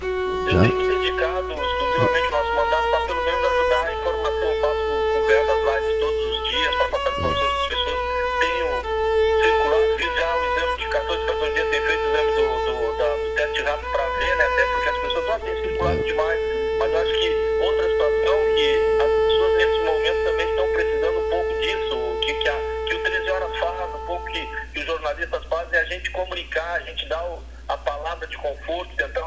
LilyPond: \new Staff \with { instrumentName = "violin" } { \time 4/4 \tempo 4 = 78 fis'2 b'4 ais'4 | b'4 a'2.~ | a'8 b'8 cis''4 b'4. a'8~ | a'4 b'4 a'2~ |
a'2 b'2 | a'1~ | a'1~ | a'1 | }